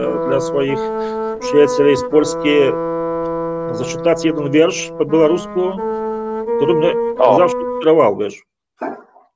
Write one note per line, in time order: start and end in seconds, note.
0.00 0.66 E3
0.66 1.36 A3
1.39 2.09 B3
2.10 5.06 E3
5.07 5.75 G#3
5.75 6.45 A3
6.45 7.14 A#3
7.14 7.84 B3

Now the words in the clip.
dla swoich przyjacieli z Polski зачитати один верш по білоруську, который мне завжди інспірував вірш.